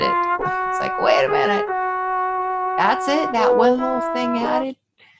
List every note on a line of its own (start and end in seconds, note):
0.00 0.39 F4
0.41 1.26 F#4
1.27 1.67 G#4
1.67 3.36 F#4
3.36 3.78 B3
3.78 4.41 E4
4.43 4.64 D#4